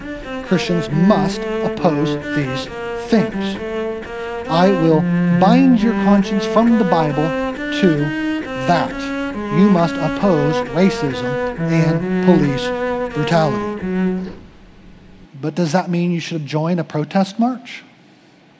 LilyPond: \new Staff \with { instrumentName = "cello" } { \time 4/4 \tempo 4 = 135 d'8 c'8 ais8 a8 g4 a4 | d4 d'8 c'8 ais4 a8 g8 | a4 ais4 c'4 f4~ | f4 g4 a4 b4 |
c'4 d'4 dis'4 c'4 | cis'4 gis4 cis'4 b4 | ais4 b4 e4 fis4 | b4. ais8 gis4 fis4 | }